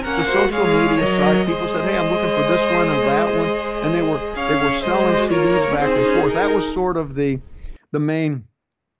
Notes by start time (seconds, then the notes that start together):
0.00 A#3 C#4 A#4 F#5
0.24 F#4 C5
0.49 G#3 G#4 C#5 F5
0.99 F#3 A#4 D#5
1.46 G#3 G#4 C5
4.35 C#4 C#5 F5
4.81 G#3 C5 D#5
5.07 G4
5.18 F#4
5.29 A#3 F4 A#4 C#5
5.51 D#4
5.68 C#4
5.78 C4 D#4 G#4 C5
6.02 C#4
6.28 D#4 A#4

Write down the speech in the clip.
It's a social media site. People said, "Hey, I'm looking for this one or that one," and they were they were selling CDs back and forth. That was sort of the the main